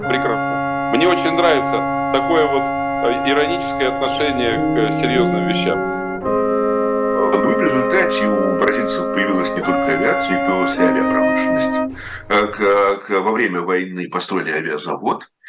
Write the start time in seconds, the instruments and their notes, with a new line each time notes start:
0.00 tuba C#3, trombone C#4, horn G#4, trumpet F5
4.53 tuba D#3
5.12 tuba F3
5.67 tuba F#3
6.21 tuba G#3, trombone C4, trumpet D#5
9.62 trombone C#4, tuba C#4, trumpet F5
10.75 tuba C4, trombone D#4, trumpet D#5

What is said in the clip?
Прекрасно. Мне очень нравится такое вот э, ироническое отношение к серьезным вещам. Ну и в результате у бразильцев появилась не только авиация, у них появилась и авиапромышленность. Э, во время войны построили авиазавод,